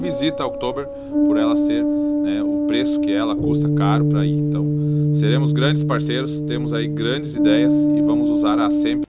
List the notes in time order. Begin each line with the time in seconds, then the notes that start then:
0.00 C#4
1.11 D4
3.39 D3
7.35 D4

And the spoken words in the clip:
visita Oktober por ela ser né, o preço que ela custa caro para ir. Então seremos grandes parceiros, temos aí grandes ideias e vamos usar a SEMP